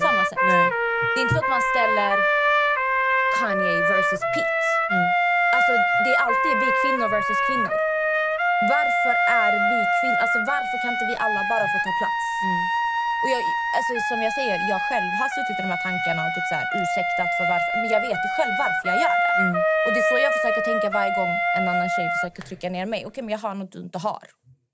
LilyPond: \new Staff \with { instrumentName = "trumpet" } { \time 4/4 \tempo 4 = 86 d''8 c''8 ais'4 c''4 d''4 | c''4 d''4 e''4 f''4~ | f''4 c''4 cis''4 dis''4 | f''2. fis''4 |
gis''4 ais''2. | gis''2 fis''2 | f''2 fis''4 f''4 | dis''2 f''2 | }